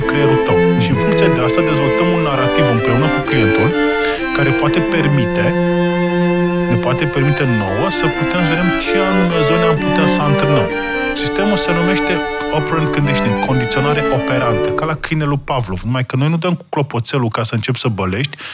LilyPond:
<<
  \new Staff \with { instrumentName = "violin" } { \time 4/4 \tempo 4 = 129 a'2 b'4 c''4~ | c''4 d''4 e''8 f''8 g''4 | f''4 g''4 a''2~ | a''2.~ a''8 g''8 |
a''2 g''4 f''4 | e''4 a''4 d''4 g''4 | fis''1 | e''8 fis''16 g''16 fis''4 e''8 d''4. | }
  \new Staff \with { instrumentName = "violin" } { \time 4/4 e'4 a'4 gis'4 a'4~ | a'4 g'2 a'4~ | a'4 c''2.~ | c''1~ |
c''4 f''4. e''8 a'8 b'8 | cis''4 d''8 c''8 ais'2 | a'2. fis'4 | b'4 a'2. | }
  \new Staff \with { instrumentName = "viola" } { \time 4/4 c'2 e'2~ | e'4 d'4 c'8 d'8 e'4 | d'4 e'2 f'4~ | f'1~ |
f'8 g'8 f'8 e'8 d'8 e'8 f'8 g'8 | a'4 d'4 g'4 d'4~ | d'1~ | d'4. cis'16 b16 cis'4 fis'4 | }
  \new Staff \with { instrumentName = "cello" } { \time 4/4 a4 f4 e4 a4~ | a4 b4 c'4 cis'4 | d'4 c'8 ais8 a8 g8 f4~ | f2. f'4~ |
f'8 e'8 d'8 c'8 b8 cis'8 d'4 | a4 fis4 g8 a8 ais8 c'8 | d'2. d4 | g4 a2 d4 | }
>>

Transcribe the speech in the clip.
creierul tău. Mm-hmm. Și în funcție de asta dezvoltăm un narativ împreună cu clientul care poate permite ne poate permite nouă să putem să vedem ce anume zone am putea să antrenăm. Sistemul se numește operant conditioning, condiționare operantă, ca la câinele lui Pavlov. Numai că noi nu dăm cu clopoțelul ca să începi să bălești,